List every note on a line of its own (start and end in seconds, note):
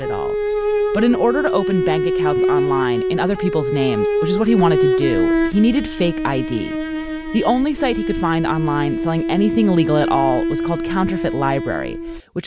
0.00 1.09 G#4
1.09 3.31 F#4
3.34 4.45 G#4
4.45 5.00 F#4
5.00 5.53 E4
5.53 7.75 D#4
7.77 12.20 E4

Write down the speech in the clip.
it all. But in order to open bank accounts online in other people's names, which is what he wanted to do, he needed fake ID. The only site he could find online selling anything illegal at all was called Counterfeit Library, which